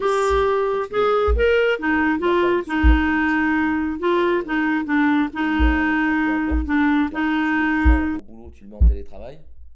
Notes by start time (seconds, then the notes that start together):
0.00 G4
0.90 G#4
1.35 A#4
1.79 D#4
2.18 F4
2.67 D#4
3.99 F4
4.44 D#4
4.84 D4
5.33 D#4
6.65 D4
7.12 D#4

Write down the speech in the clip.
si, quand il est au boulot, euh, n'a pas une super productivité, euh, élan, enfin peu importe, dire, tu le prends au boulot, tu le mets en télétravail,